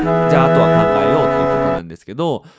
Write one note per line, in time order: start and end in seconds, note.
0.00 0.88 E3
0.00 1.79 B3
0.00 1.79 G#4
0.00 1.79 E5
0.88 1.78 C#3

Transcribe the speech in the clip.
じゃああとは考えようっていうことなんですけど